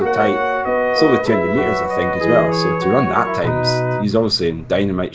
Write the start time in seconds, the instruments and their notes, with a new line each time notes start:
0.00 tuba A#3, trombone F#4, horn C#5, trumpet F#5
0.64 tuba B3, horn B4, trumpet D#5
0.95 tuba A#3
1.23 tuba G#3, trombone E4, trumpet E5
1.56 tuba F#3, trombone F#4
1.89 trumpet D#5
2.19 tuba E3, trombone G#4
2.50 trumpet C#5
2.80 tuba F#3, trombone F#4
3.13 horn A#4
3.25 trombone E4
3.43 tuba B2, trombone D#4, horn F#4, trumpet B4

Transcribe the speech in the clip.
are tight. It's only 200 meters, I think, as well. So to run that times, he's obviously in dynamite